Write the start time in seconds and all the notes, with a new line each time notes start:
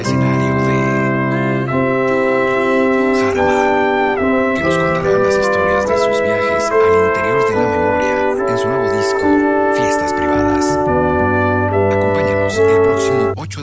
0.00 C3 G3 E4 C5
1.66 C4 G4 E5
3.34 B3 D4 G5
4.16 C4 E5
4.60 E3 G4 C5
5.02 G3 B4 D5
5.42 F4
5.87 G#3 E4 E5
6.70 A3 A4 C5
7.51 B3 D4 B4
7.98 G4
8.36 C#4 E4 A4
9.20 D4
10.03 F#4
10.86 B3 D5
11.69 G3 B4 E5
12.52 A3 C#4 A4
12.93 G4